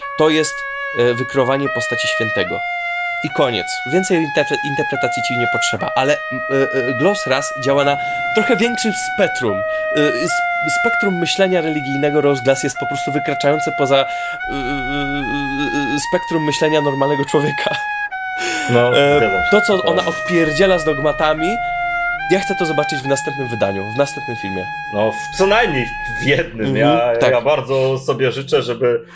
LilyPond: \new Staff \with { instrumentName = "trumpet" } { \time 4/4 \tempo 4 = 73 cis''2 dis''4 f''4 | fis''4 gis''4 f''4 dis''4~ | dis''4. f''4 fis''4 dis''8~ | dis''8 f''4 fis''2 f''8~ |
f''4. fis''4 gis''4 ais''8~ | ais''4 gis''4 fis''4 f''4 | dis''2 f''4 g''4 | gis''1 | }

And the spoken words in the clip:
To jest e, wykrowanie postaci świętego. I koniec. Więcej interpre interpretacji ci nie potrzeba, ale y, y, Gloss Raz działa na trochę większym spektrum. Spektrum myślenia religijnego Rose Glass jest po prostu wykraczające poza spektrum myślenia normalnego człowieka. No, e. To, co ona odpierdziela z dogmatami, ja chcę to zobaczyć w następnym wydaniu, w następnym filmie. No, w, co najmniej w jednym. Mm -hmm, ja, tak. ja bardzo sobie życzę, żeby.